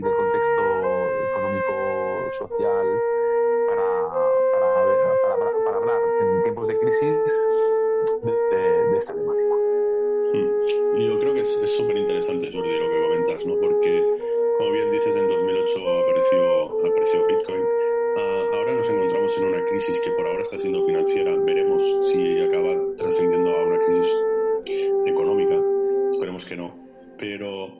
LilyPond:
\new Staff \with { instrumentName = "horn" } { \time 4/4 \tempo 4 = 73 ais'4 c''2 ais'4~ | ais'4 c''4. ais'16 a'16 ais'4 | a'2 ais'4 gis'4~ | gis'2.~ gis'16 ais'8.~ |
ais'16 gis'4 ais'2 c''8.~ | c''16 a'4 ais'2~ ais'8.~ | ais'4 g'2. | a'2 g'2 | }